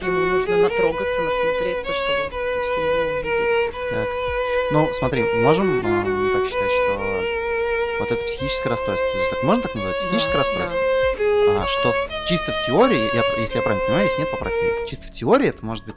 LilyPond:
\new Staff \with { instrumentName = "violin" } { \time 4/4 \tempo 4 = 129 fis'4 gis'8 ais'8 b'2 | cis''4 b'2 ais'4 | b'2. ais'4 | fis'8 f'8 fis'4 b'4 ais'4~ |
ais'2 c''2~ | c''4 cis''2 c''4 | gis'4 cis''4 dis''4. cis''8~ | cis''4 c''2 ais'4 | }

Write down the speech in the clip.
ему нужно натрогаться, насмотреться, чтобы вот все его увидели. Так. Ну, смотри, можем э, так считать, что вот это психическое расстройство, это же так можно так называть? Психическое да, расстройство. Да а, что чисто в теории, я, если я правильно понимаю, если нет, поправь меня. Чисто в теории это может быть